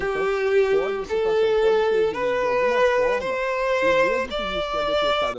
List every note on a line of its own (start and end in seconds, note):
0.00 1.05 G4
1.09 2.13 A4
2.13 3.20 B4
3.20 4.27 C5
4.30 5.34 D5